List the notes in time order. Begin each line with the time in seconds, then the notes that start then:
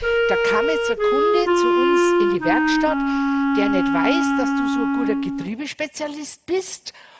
0.02 A#4
0.97 G#4
1.45 F4
2.39 D#4
2.85 C#4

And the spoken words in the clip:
da kam jetzt ein Kunde zu uns in die Werkstatt, der nicht weiß, dass du so ein guter Getriebespezialist bist